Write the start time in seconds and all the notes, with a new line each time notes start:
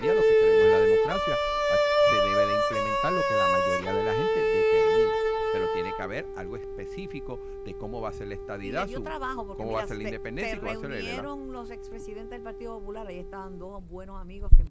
0.00 A4
1.09 D5
2.73 C#5
3.84 A4
6.01 G4